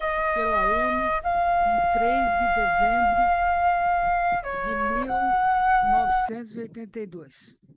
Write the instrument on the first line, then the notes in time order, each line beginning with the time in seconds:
flute
0.00 D#5
1.23 F5
4.43 C#5
5.06 F#5